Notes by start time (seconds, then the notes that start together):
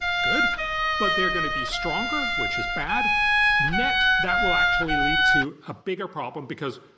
0.00 F5
0.57 D#5
1.71 F5
2.88 G#5
3.71 F#5
4.27 F5
4.88 F#5